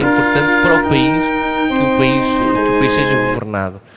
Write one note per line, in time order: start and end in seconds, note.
0.00 0.85 D4
0.00 0.83 F4
0.00 1.68 A#4
0.00 0.83 F5
0.83 3.37 D#4
0.83 1.69 D#4
0.83 2.52 G5
1.68 2.54 C4
1.68 3.37 C5
2.54 3.38 G#3
2.54 3.38 G#5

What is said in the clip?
importante para o país que o país, que o país seja governado.